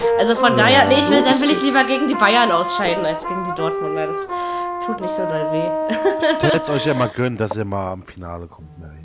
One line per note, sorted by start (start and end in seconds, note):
0.00 0.34 A#3
0.34 0.68 C4
0.68 1.39 D4
1.45 2.12 G4
2.12 2.84 F4
2.86 3.22 D#4
3.23 3.57 F4
3.57 4.28 G4
4.28 4.99 F4
5.00 7.12 D#4